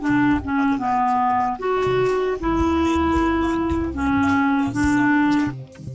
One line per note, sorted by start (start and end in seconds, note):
0.00 0.39 D4
0.43 0.78 C#4
0.78 1.57 B3
1.59 2.38 F#4
2.40 3.93 E4
3.93 4.72 C#4
4.72 5.51 D4